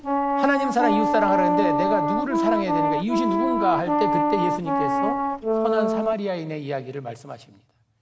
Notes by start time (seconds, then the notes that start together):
0.00 C#4
0.75 D4
2.27 E4
2.64 D4
3.05 E4
3.82 D4
4.60 C#4
5.38 A3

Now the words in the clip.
하나님 사랑, 이웃 사랑 하라는데 내가 누구를 사랑해야 되는가? 이웃이 누군가 할 때 그때 예수님께서 선한 사마리아인의 이야기를 말씀하십니다.